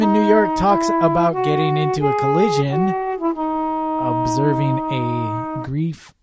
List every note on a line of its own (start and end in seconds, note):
0.00 0.65 D#4
0.65 1.31 E4
1.31 1.98 F#4
1.98 2.64 G#4
2.67 3.17 F#4
3.17 3.33 E4
3.33 5.66 D#4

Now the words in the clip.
in New York talks about getting into a collision, observing a grief